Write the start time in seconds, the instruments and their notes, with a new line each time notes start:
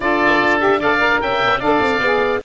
0.00 tuba D4, saxophone F4, oboe A4 D5
0.59 saxophone G4, oboe E5
0.79 saxophone A4, oboe D5 F5
0.98 saxophone A#4
1.20 tuba C#4, oboe E5 G5
1.59 tuba D4, saxophone A4, oboe D5 F5
1.80 tuba C4
2.00 tuba B3, saxophone G#4